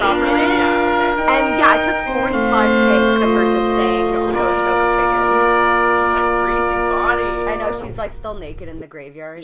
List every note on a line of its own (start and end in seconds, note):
0.00 1.18 D4
0.00 1.16 F4
0.00 2.03 A#4
0.00 1.15 F5
1.16 2.02 D#4
1.16 2.32 D#4
1.16 2.32 G5
2.05 3.20 C4
2.05 4.34 C5
2.32 4.34 A3
2.32 3.19 F5
3.20 7.82 F4
3.20 4.33 D#5
4.33 7.81 A#3
4.33 7.80 A#4
4.33 7.80 D5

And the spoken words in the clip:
properly. it. Yeah, okay. And yeah, I took 45 takes of her oh just saying "Go gosh. choke a chicken." Wow. Look at that greasy body. I know she's like still naked in the graveyard.